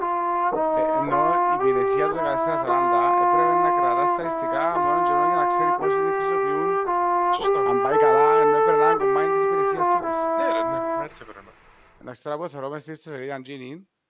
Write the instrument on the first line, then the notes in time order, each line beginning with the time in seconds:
trombone
0.00 F4
0.54 D#4
1.10 F4
1.59 G4
2.14 E4
2.66 F4
4.22 E4
4.74 F4
5.81 G4
6.86 F4
7.43 G4
7.91 A4
8.99 G4
9.77 F4
10.02 E4